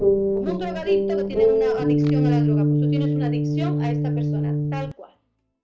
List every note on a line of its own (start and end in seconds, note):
0.00 0.45 G3
0.45 0.85 F#3
0.85 1.30 G3
1.34 1.78 A3
1.78 4.92 D3